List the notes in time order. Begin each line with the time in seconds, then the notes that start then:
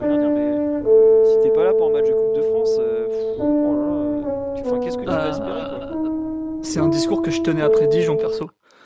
0.00 D4
0.83 A3
3.39 D4
4.22 C#4
4.64 B3
5.08 C#4
5.90 D#4
6.78 E4
7.60 A3